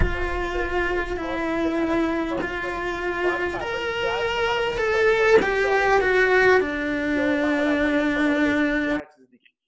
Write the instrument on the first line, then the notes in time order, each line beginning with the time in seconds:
cello
0.00 F4
1.17 E4
2.41 F4
3.60 A#4
4.77 A4
5.42 G4
6.00 F#4
6.60 D4